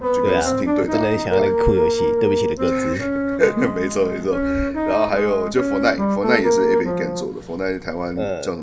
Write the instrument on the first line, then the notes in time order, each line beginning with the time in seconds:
bassoon
0.00 B3
0.43 C4
0.64 D4
0.86 D#4
1.29 A#3
2.56 C4
2.97 C#4
3.40 G#3
4.30 C#4
4.73 D#4
5.12 G#3
5.53 C#4
5.96 G3
6.22 A3
6.42 A#3
6.83 F3